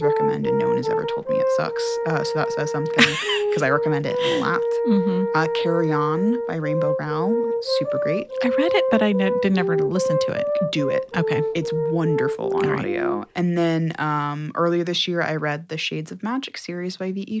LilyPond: \new Staff \with { instrumentName = "horn" } { \time 4/4 \tempo 4 = 145 a'4 ais'4 a'8 ais'8 c''4 | ais'2.~ ais'8. gis'16~ | gis'8. ais'4 b'4 ais'4~ ais'16~ | ais'1 |
c''4 ais'4. c''8 d''4 | c''2 b'4 g'4 | c''4 d''4 c''8. ais'16 a'4 | ais'4 a'4 g'4 f'4 | }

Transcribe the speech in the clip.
recommend, and no one has ever told me it sucks. Uh, so that says something because I recommend it a lot. hmm Uh, Carry On by Rainbow Rowell. Super great. I read it, but I ne- did never listen to it. Do it. Okay. It's wonderful on All right. audio. And then um, earlier this year, I read the Shades of Magic series by V.E.